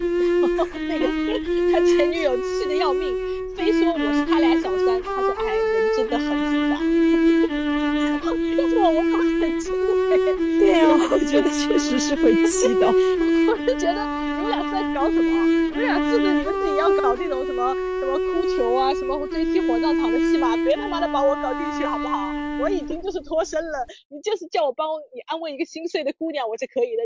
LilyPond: \new Staff \with { instrumentName = "viola" } { \time 4/4 \tempo 4 = 84 f'4 dis'4 f'4 fis'4~ | fis'4 e'8 d'8 e'8 fis'8 g'8 a'8~ | a'8 d'4 e'4 d'4 e'8~ | e'4. fis'4 e'4 d'8~ |
d'4 e'8 fis'4 e'8 d'4~ | d'4 e'4 d'4 g'4 | fis'2. e'4~ | e'4 d'2. | }